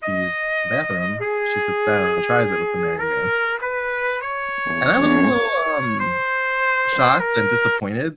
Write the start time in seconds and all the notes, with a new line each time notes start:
0.02 D#5
1.20 G#4
2.98 A#4
3.61 B4
4.21 C#5
5.99 C5
7.19 A#4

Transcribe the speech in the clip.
to use the bathroom, she sits down and tries it with the married man. And I was a Mhm. little um shocked and disappointed